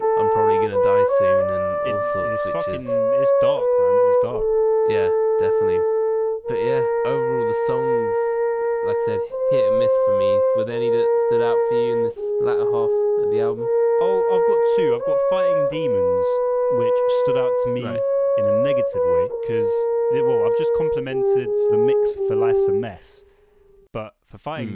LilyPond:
\new Staff \with { instrumentName = "horn" } { \time 4/4 \tempo 4 = 84 a'4 b'8 cis''8 d''2 | cis''4 b'4 a'2~ | a'4 ais'2.~ | ais'4 c''2 ais'4~ |
ais'4 gis'2 ais'4~ | ais'4 cis''4 b'2~ | b'4 cis''4. b'8 ais'4~ | ais'4. g'8 gis'4 g'4 | }